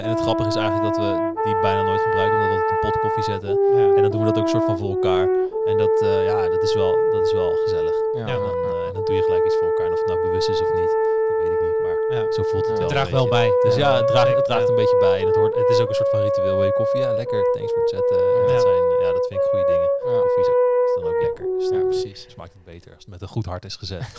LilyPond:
\new Staff \with { instrumentName = "horn" } { \time 4/4 \tempo 4 = 87 e'2 a'2~ | a'4 g'4 e'4 fis'4 | a'1 | b'4 a'2.~ |
a'2. b'4 | cis''4 b'4 a'8 b'8 cis''4~ | cis''4 b'8 ais'8 b'2 | cis''4 b'4. ais'8 fis'4 | }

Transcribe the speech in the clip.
En het grappige is eigenlijk dat we die bijna nooit gebruiken, omdat we altijd een pot koffie zetten. Ja. En dan doen we dat ook soort van voor elkaar. En dat, eh, ja, dat, is wel, dat is wel gezellig. Ja, En dan, en dan doe je gelijk iets voor elkaar. En of het nou bewust is of niet, dat weet ik niet. Maar Ja. zo voelt het wel. Het draagt wel bij. Dus Ja, het draagt, het draagt een beetje bij. En het, hoort, het is ook een soort van ritueel. Wil je koffie? Ja, lekker. Thanks voor het zetten. En dat, zijn, ja, dat vind ik goede dingen. Koffie is, ook, is dan ook lekker. Dus dan Ja, precies. smaakt het beter als het met een goed hart is gezet.